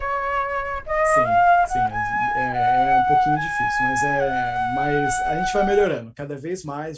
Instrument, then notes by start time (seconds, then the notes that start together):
flute
0.00 C#5
0.86 D#5
1.24 F5
1.68 F#5
1.90 G#5
2.52 F#5
3.36 G#5
4.19 F#5